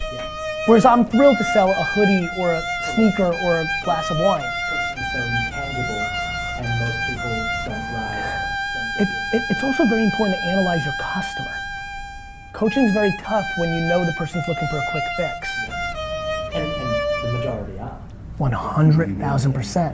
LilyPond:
\new Staff \with { instrumentName = "violin" } { \time 4/4 \tempo 4 = 109 dis''2 f''4 g''4 | f''2 g''4 dis''4 | f''4 g''4 f''2 | g''4 f''4 g''2~ |
g''1~ | g''2. gis''4 | g''2 f''2 | g''8 f''8 dis''4 d''2 | }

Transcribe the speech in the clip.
Yeah. Whereas I'm thrilled to sell a hoodie or a sneaker or a glass of wine. Because coaching is so intangible, and most people don't rise, don't get It, the it, it's also very important to analyze your customer. Coaching is very tough when you know the person's looking for a quick fix. Yeah. And, and the majority are. 100,000%.